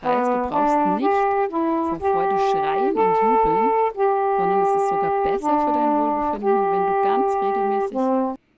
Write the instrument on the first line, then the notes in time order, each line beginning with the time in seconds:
saxophone
0.03 B3
0.50 D4
1.00 G4
1.48 E4
1.99 G4
2.93 A4
3.94 G4
5.39 D4
6.41 G4
7.90 C4